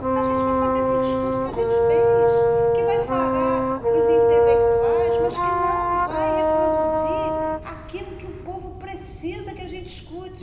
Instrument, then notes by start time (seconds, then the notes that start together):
trombone
0.00 C4
1.54 A#3
3.06 C4
3.80 A#3
5.33 F4
6.10 D#4